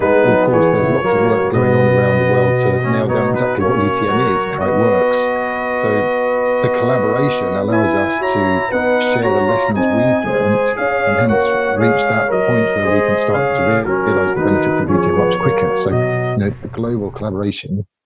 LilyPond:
<<
  \new Staff \with { instrumentName = "trumpet" } { \time 4/4 \tempo 4 = 117 b'4 cis''2 dis''4~ | dis''2 cis''8 b'8 cis''4~ | cis''4 dis''2.~ | dis''2. gis''4 |
ais''4 fis''4 ais''4 gis''4~ | gis''4 f''4 fis''4 f''4 | dis''2 f''4 ais'4 | b'4 cis''2 dis''4 | }
  \new Staff \with { instrumentName = "horn" } { \time 4/4 dis'4 gis'8 e'8 fis'2~ | fis'1 | ais'4 b'2.~ | b'1 |
cis''4 b'4 cis''4 dis''4 | c''4 cis''2.~ | cis''4 c''4 cis''4 fis'4~ | fis'4 gis'4 fis'2 | }
  \new Staff \with { instrumentName = "trombone" } { \time 4/4 b2 ais4 b4~ | b4. cis'8 dis'4 cis'4 | fis'1~ | fis'2. e'4~ |
e'4 dis'4 fis'8 f'8 dis'4 | gis'2 fis'4 gis'4 | ais'4 gis'2 cis'4 | dis'4 cis'8 b8 ais4 fis4 | }
  \new Staff \with { instrumentName = "tuba" } { \time 4/4 gis8 fis8 e8 cis8 fis4 b,4~ | b,2 b4 ais4 | fis4 b2.~ | b2. e'4 |
fis'4 b4 fis'4 c'4 | gis4 cis'4 ais4 gis4 | fis4 gis4 cis4 fis4 | dis4 f4 fis4 b,4 | }
>>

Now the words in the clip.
and of course, there's lots of work going on around the world to nail down exactly what UTM is and how it works. So the collaboration allows us to share the lessons we've learned and hence reach that point where we can start to realize the benefits of UTM much quicker. So, you know, the global collaboration